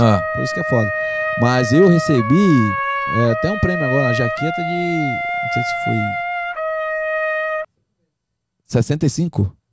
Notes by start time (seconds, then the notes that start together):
0.00 D#5
2.17 C#5
3.28 D#5
4.36 F5
6.55 D#5